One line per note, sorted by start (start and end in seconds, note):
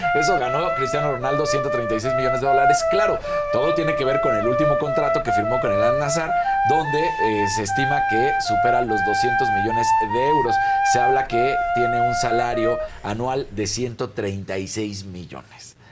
0.01 0.41 F5
0.42 1.20 E5
1.20 2.01 D5
2.02 2.42 E5
2.43 2.79 F5
2.79 3.19 E5
3.22 4.03 D5
4.03 4.43 E5
4.43 4.83 D5
4.84 5.24 E5
5.25 5.43 F5
5.43 5.63 E5
5.63 6.03 D5
6.03 6.24 E5
6.26 6.44 F5
6.44 6.82 G5
6.82 7.63 A5
7.67 8.44 G5
8.44 8.84 F5
8.87 9.67 G5
9.67 10.07 A5
10.08 10.46 A#5
10.46 11.27 G5
11.30 12.49 F5
12.49 12.89 D#5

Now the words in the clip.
Eso ganó Cristiano Ronaldo 136 millones de dólares. Claro, todo tiene que ver con el último contrato que firmó con el Al-Nazar, donde eh, se estima que supera los 200 millones de euros. Se habla que tiene un salario anual de 136 millones.